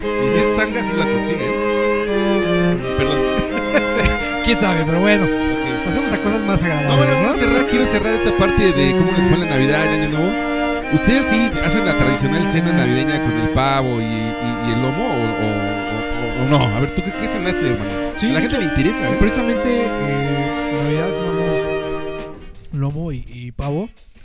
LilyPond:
<<
  \new Staff \with { instrumentName = "violin" } { \time 4/4 \tempo 4 = 86 c''4 ais'4 c''4 d''4 | dis''4 f''2 g''4~ | g''4. gis''4 f''8 fis''16 ais''16 gis''8~ | gis''8 ais''4 gis''4 f''4 g''8~ |
g''8 f''4 g''2 f''8~ | f''1~ | f''2 g''2 | f''2 dis''2 | }
  \new Staff \with { instrumentName = "violin" } { \time 4/4 gis'4 ais'4 gis'2 | g'4 c''4 ais'2~ | ais'4. c''4 gis'4 cis''8~ | cis''4. c''4 ais'4.~ |
ais'1~ | ais'1~ | ais'2. c''4~ | c''4 ais'2. | }
  \new Staff \with { instrumentName = "viola" } { \time 4/4 dis'2. f'4 | dis'2 d'4 dis'4~ | dis'2~ dis'8 cis'8 dis'8 f'8~ | f'8 fis'8 f'8 dis'4 d'4 dis'8~ |
dis'8 d'4 dis'2 d'8~ | d'1~ | d'8 dis'8 f'8 d'8 dis'2~ | dis'4 d'4 g'2 | }
  \new Staff \with { instrumentName = "cello" } { \time 4/4 gis4 g4 gis4 g8 f8 | c'4 gis4 ais4 dis'4 | cis'4. c'4 cis'8 c'8 ais8 | cis'8 fis4 gis4 ais4 c'8~ |
c'8 ais8 gis8 g8 f8 dis4 ais8~ | ais1~ | ais8 c'8 d'8 ais8 dis'8 d'8 c'8 ais8 | gis4 ais4 dis2 | }
>>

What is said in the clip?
Y si Es- es, tanga, sí la consigue, ¿eh? Mm, Perdón. Quién sabe, pero bueno, Ok. pasemos a cosas más No, agradables, bueno, ¿no? quiero cerrar, quiero cerrar esta parte de cómo les fue en la Navidad, el Año Nuevo. ¿Ustedes sí hacen la tradicional cena navideña con el pavo y, y- y el lomo o, o- o- o- o no? A ver, ¿tú qué, qué cenaste, hermano? Sí, a la gente hecho, le interesa, ¿eh? Precisamente eh, Navidad cenamos lomo y, y pavo,